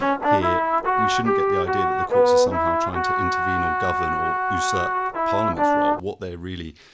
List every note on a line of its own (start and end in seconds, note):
0.00 0.19 C#4
0.23 0.42 D4
0.42 0.84 E4
0.85 1.25 F#4
1.25 1.67 G4
1.67 2.09 F#4
2.10 2.51 B3
2.51 2.93 E4
2.94 5.14 F#4
5.14 5.56 E4
5.57 5.98 D4